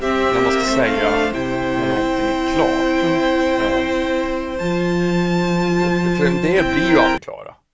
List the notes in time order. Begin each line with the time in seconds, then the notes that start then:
0.00 C4 G4 E5
0.34 A#3
0.66 A3 C5
0.84 F5
1.01 D4
1.31 C3 E4 G5
1.98 C4
4.58 F3 F4 A5
6.55 C4 E4 G5
6.86 A#4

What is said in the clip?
när man ska säga när någonting är klart. Mm. ehm, för en del blir ju aldrig klara.